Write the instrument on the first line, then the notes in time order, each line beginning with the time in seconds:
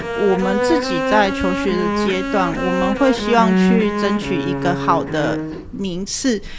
cello
0.00 A#3
0.39 B3
0.82 C4
1.25 C#4
1.68 G#3
2.11 C#4
2.55 C4
2.96 A#3
3.19 G#3
3.37 F#3
3.81 G#3
4.21 C#3
5.09 D#3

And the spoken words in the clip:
我们自己在求学的阶段，我们会希望去争取一个好的。名次